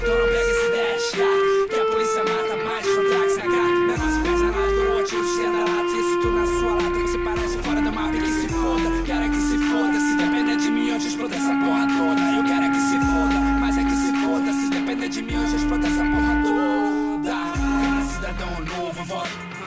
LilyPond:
\new Staff \with { instrumentName = "clarinet" } { \time 4/4 \tempo 4 = 106 ais'2 g'4 a'4~ | a'4 g'4 f'4 dis'8 f'8 | g'4 f'2.~ | f'4. d'8 dis'4 e'4 |
d'1 | cis'1~ | cis'2. d'4~ | d'2. cis'4 | }